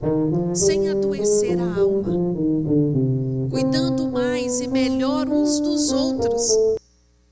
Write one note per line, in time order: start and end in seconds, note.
0.02 0.31 D#3
0.31 0.60 F3
0.60 1.17 G3
1.17 1.46 G#3
1.47 1.75 F3
1.75 2.04 G3
2.06 2.34 F3
2.34 2.64 D#3
2.67 2.93 D3
2.93 3.52 C3
3.53 4.12 C4
4.12 4.70 B3
4.70 5.28 C4
5.28 5.87 D4
5.88 6.17 C4
6.18 6.47 A#3
6.47 6.77 A3